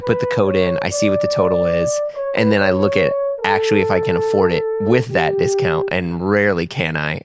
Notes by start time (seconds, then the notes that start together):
0.00 B4
0.43 C#5
0.90 D5
2.14 C#5
2.35 B4
2.57 C#5
3.38 A4
5.09 G4